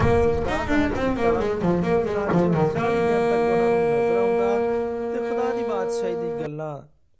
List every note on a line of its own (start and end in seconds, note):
0.00 0.43 A#3
0.48 0.67 D#4
0.67 0.90 D4
0.95 1.16 C4
1.16 1.39 A#3
1.39 1.61 G#3
1.61 1.82 F3
1.82 2.05 A#3
2.05 2.28 G#3
2.32 2.53 F3
2.53 2.76 D#3
2.77 6.46 A#3